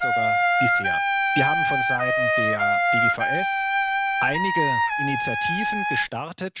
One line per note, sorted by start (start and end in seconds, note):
0.00 0.83 F5
0.83 1.99 G5
1.99 2.57 D#5
2.58 3.16 F5
3.19 4.33 G5
4.33 4.89 A#5
4.89 6.05 G#5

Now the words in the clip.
sogar bisher. Wir haben von Seiten der DGVS einige Initiativen gestartet,